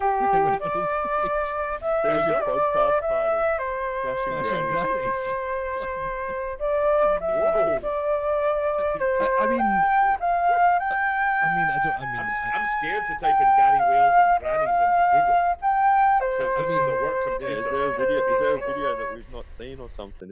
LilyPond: \new Staff \with { instrumentName = "flute" } { \time 4/4 \tempo 4 = 100 g'4 d''2 e''4 | d''4 e''4 c''2~ | c''2. d''4 | e''4 d''2 c''4 |
g''4 f''4 g''2 | gis''2 g''4 f''4 | dis''8 f''4. g''4 c''4~ | c''4 cis''4 c''4 cis''4 | }